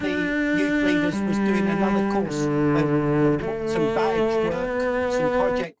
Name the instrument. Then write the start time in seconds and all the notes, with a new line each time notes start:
cello
0.00 D4
1.12 G3
2.25 D3
3.41 A3
4.51 B3